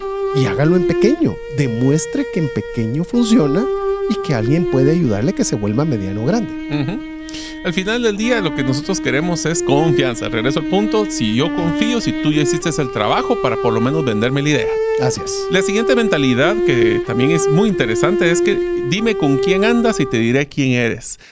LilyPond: \new Staff \with { instrumentName = "viola" } { \time 4/4 \tempo 4 = 95 g'4 f'4 ais'2~ | ais'4 g'2 f'4 | dis'1~ | dis'4 d'4 dis'4 f'4 |
dis'2 d'4 dis'8 f'8 | g'2. a'4 | g'2 f'4 g'4 | f'2 g'2 | }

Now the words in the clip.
y hágalo en pequeño. Demuestre que en pequeño funciona y que alguien puede ayudarle a que se vuelva mediano o grande. Al final del día, lo que nosotros queremos es confianza. Regreso al punto. Si yo confío, si tú ya hiciste el trabajo para por lo menos venderme la idea. Así es. La siguiente mentalidad que también es muy interesante es que dime con quién andas y te diré quién eres.